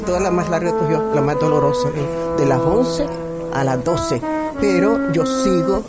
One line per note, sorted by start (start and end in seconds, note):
0.00 0.63 G#3
0.63 1.28 A3
1.30 1.94 B3
1.94 3.84 E3
3.84 4.17 E4
4.21 4.53 D#4
4.53 5.16 C#4
5.16 5.81 C4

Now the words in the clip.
toda la más larga cogió la más dolorosa, de las 11 a las 12. Pero yo sigo